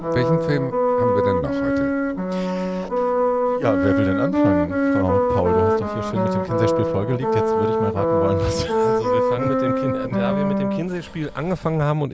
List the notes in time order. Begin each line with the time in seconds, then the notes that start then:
0.00 E3
0.70 B3
1.42 C#4
2.16 F#3
2.88 B3
3.59 C#4
4.31 D4
4.69 C#4
5.06 B3
5.43 A3
5.79 G#3
6.13 F#3
6.47 E3
7.20 A3
7.95 E3
8.67 A3
9.01 B3
9.36 C4
10.11 G3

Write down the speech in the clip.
Welchen Film haben wir denn noch heute? Ja, wer will denn anfangen? Frau Paul, du hast doch hier schön mit dem Kinsey-Spiel vorgelegt. Jetzt würde ich mal raten wollen, was. Also wir fangen mit dem kind, äh, da wir mit dem Kinsey-Spiel angefangen haben und